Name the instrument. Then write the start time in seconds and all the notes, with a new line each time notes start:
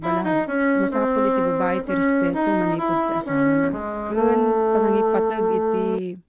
bassoon
0.02 E4
0.23 D#4
0.47 C#4
0.91 C4
1.87 C#4
2.33 D#4
2.78 E4
3.25 C#4
3.72 G#3
4.14 A3